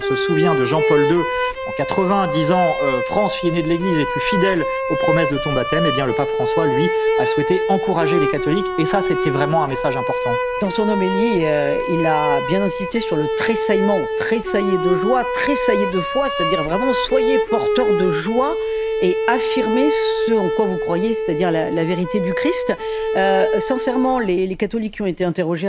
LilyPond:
\new Staff \with { instrumentName = "violin" } { \time 4/4 \tempo 4 = 79 g'4 a'8 b'8 c''2~ | c''4 b'4 c''4 d''4 | a'2~ a'8 g'8 fis'4~ | fis'8. b'4~ b'16 ais'4 b'4~ |
b'4 a'2 fis'4 | b'4 cis''4 b'8 a'8 gis'4 | a'1~ | a'4 b'4 a'2 | }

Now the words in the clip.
se souvient de Jean-Paul II en 80, disant euh, France, fille aînée de l'Église, es-tu fidèle aux promesses de ton baptême? Eh bien, le pape François, lui, a souhaité encourager les catholiques. Et ça, c'était vraiment un message important. Dans son homélie, euh, il a bien insisté sur le tressaillement, tressailler de joie, tressailler de foi, c'est-à-dire vraiment soyez porteurs de joie et affirmer ce en quoi vous croyez, c'est-à-dire la, vérité du Christ. Euh, sincèrement, les, catholiques qui ont été interrogés